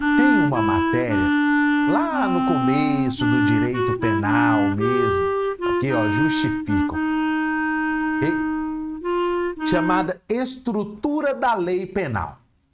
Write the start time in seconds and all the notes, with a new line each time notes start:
0.00 D4
0.52 E4
1.07 D4
2.10 C4
3.16 D4
3.70 F#4
3.98 E4
4.22 D4
4.77 G4
5.58 F4
5.85 D#4
6.64 D4
6.90 D#4
9.01 F4
9.56 D#4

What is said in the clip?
Tem uma matéria lá no começo do direito penal mesmo, tá ok? Ó, justificam. Okay? Chamada estrutura da lei penal.